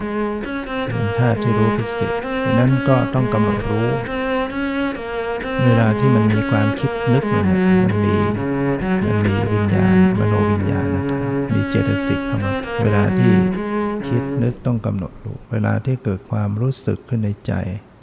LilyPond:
\new Staff \with { instrumentName = "cello" } { \time 4/4 \tempo 4 = 133 gis4 cis'8 c'8 ais4 gis4 | ais4 c'4 cis'4 gis4 | ais4 c'4 cis'4 ais4 | c'4 gis4 cis'4 ais4 |
gis8 fis4 gis4 cis4 fis8 | gis8 ais8 gis8 fis4 gis4 cis8~ | cis4. cis'2 c'8 | ais8 gis8 fis4 gis4 cis4 | }